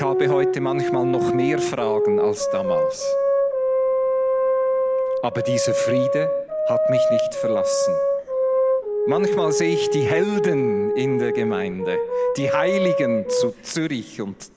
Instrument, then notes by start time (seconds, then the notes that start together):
horn
0.00 F#4
0.56 F4
1.77 G#4
2.37 C#5
2.64 C5
2.97 C#5
3.51 C5
5.28 C#5
6.48 D#5
7.32 C#5
8.26 C5
8.82 G#4
11.78 A#4
12.07 B4
12.36 C#5
13.24 B4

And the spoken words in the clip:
habe heute manchmal noch mehr Fragen als damals. Aber dieser Friede hat mich nicht verlassen. Manchmal sehe ich die Helden in der Gemeinde, die Heiligen zu Zürich und